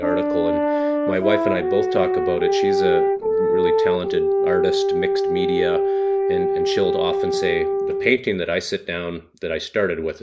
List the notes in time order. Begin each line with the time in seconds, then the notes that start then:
0.01 D4
1.20 E4
1.58 F#4
2.38 G4
3.21 A4
4.02 G4